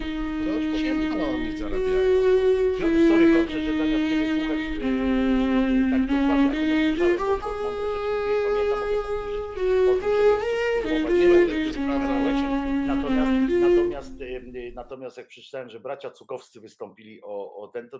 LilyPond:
\new Staff \with { instrumentName = "viola" } { \time 4/4 \tempo 4 = 138 dis'1 | fis'2~ fis'8 e'4. | dis'2. c'4~ | c'2 cis'4 dis'4 |
f'8 g'8 gis'2.~ | gis'2 fis'4 gis'4 | ais'4 dis'8 f'4 dis'8 cis'4~ | cis'2 c'4 f'4 | }